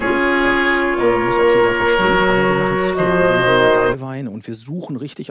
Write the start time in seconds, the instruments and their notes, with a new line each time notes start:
0.00 bassoon C#4, clarinet F4, oboe G#4, flute C#5
0.99 bassoon A#3, oboe A#4
1.98 bassoon F#3, clarinet F#4
2.93 bassoon F3, oboe C5, flute D#5
3.44 bassoon D#3